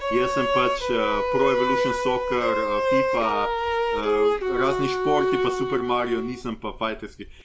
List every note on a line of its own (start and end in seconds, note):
0.00 0.80 C#5
0.80 2.40 B4
2.40 3.20 C5
3.23 4.03 A#4
4.03 4.41 G#4
4.41 6.41 F#4